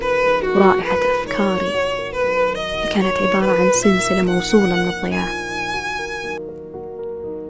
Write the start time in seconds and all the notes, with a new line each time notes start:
0.01 B4
0.42 F#4
0.83 B4
1.27 C#5
2.12 B4
2.54 D#5
3.00 C#5
3.41 B4
3.82 E5
4.26 F#5
5.11 G#5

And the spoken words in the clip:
ورائحة أفكاري اللي كانت عبارة عن سلسلة موصولة من الضياع.